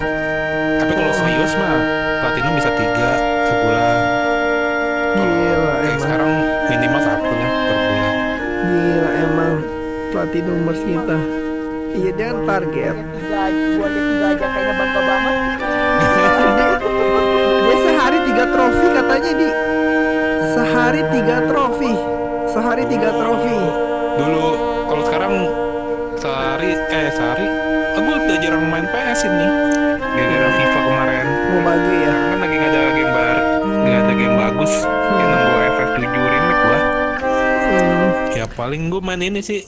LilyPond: <<
  \new Staff \with { instrumentName = "clarinet" } { \time 4/4 \tempo 4 = 50 g''2 f''2~ | f''4 g''4 gis''2 | g''1 | gis''4 g''8 f''8 dis''4 f''4 |
g''2 f''2~ | f''2 g''2~ | g''4 gis''2 g''8 f''8 | dis''4 f''4 g''4 c''4 | }
  \new Staff \with { instrumentName = "oboe" } { \time 4/4 ais'1~ | ais'2 c''4 ais'4~ | ais'1 | c''4 d''4 c''4. ais'8~ |
ais'1~ | ais'1~ | ais'4 c''4 ais'2~ | ais'4 c''4 d''4 g'4 | }
  \new Staff \with { instrumentName = "horn" } { \time 4/4 dis'2 d'2~ | d'4 dis'2 f'4 | dis'1~ | dis'4 d'4 g'4 f'4 |
dis'2 d'2~ | d'2 dis'2 | d'4 dis'4 f'4 dis'4~ | dis'2 d'4 dis'4 | }
  \new Staff \with { instrumentName = "cello" } { \time 4/4 dis2 ais2~ | ais4 dis'8 d'8 c'4 d'4 | dis'2 dis4 dis'8 d'8 | c'4 b4 c'4 d'4 |
dis'4 dis4 ais2~ | ais2 dis'2 | d'4 c'4 d'4 dis'4 | g4 a4 b4 c'4 | }
>>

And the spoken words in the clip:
Tapi kalau Oh. serius mah platinum bisa tiga sebulan. Kalau Gila kayak emang. sekarang minimal satu lah per bulan. Gila emang platinumers Minimal kita. Iya, dia kan Gua target. aja tiga gua aja tiga aja kayaknya bangga banget gitu Di, dia sehari tiga trofi katanya di sehari tiga trofi sehari tiga Dulu- trofi Dulu, dulu kalau sekarang sehari eh sehari aku udah jarang main PS ini. Gara-gara Hmm. FIFA kemarin. mau bage ya Sekarang kan lagi nggak ada game bar, nggak ada game bagus. Ya nunggu FF7 remake gua. hmm, Ya paling gue main ini sih